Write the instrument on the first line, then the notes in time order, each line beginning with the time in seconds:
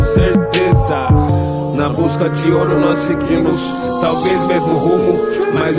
tuba
0.00 A3
1.07 D3
2.73 D4
3.27 C4
3.80 B3
4.34 C4
4.60 B3
4.86 A3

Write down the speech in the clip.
Certeza na busca de ouro nós seguimos, talvez mesmo rumo, mas